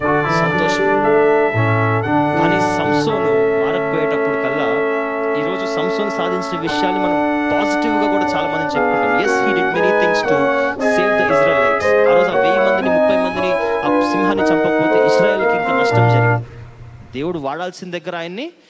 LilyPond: <<
  \new Staff \with { instrumentName = "trumpet" } { \time 4/4 \tempo 4 = 117 d''2 e''2 | fis''2 e''2~ | e''1~ | e''4 fis''2.~ |
fis''4 f''4 fis''4 gis''4 | fis''4 gis''4 e''4 dis''8 f''8 | fis''4 gis''2. | fis''2 f''2 | }
  \new Staff \with { instrumentName = "horn" } { \time 4/4 a'1~ | a'1~ | a'1~ | a'1~ |
a'4 gis'4 fis'4 b'4 | cis''4 dis''4 cis''4 c''4 | cis''4 dis''4 cis''8 ais'8 b'8 ais'8~ | ais'4 c''4 ais'2 | }
  \new Staff \with { instrumentName = "trombone" } { \time 4/4 fis'8 e'8 d'2 cis'4 | d'2 cis'2~ | cis'1~ | cis'4 d'2.~ |
d'2 cis'4 dis'4 | cis'4 gis'2. | fis'8 e'8 dis'4 e'4 f'4 | dis'2~ dis'8 c'8 d'4 | }
  \new Staff \with { instrumentName = "tuba" } { \time 4/4 d8 e8 fis8 g8 a4 a,4 | d8 e8 fis8 d8 a2~ | a1~ | a4 d'2. |
cis'4 b4 ais4 gis4 | ais4 c'4 cis'4 gis4 | ais4 c'4 cis'4 d'4 | dis'4 a4 ais4 ais,4 | }
>>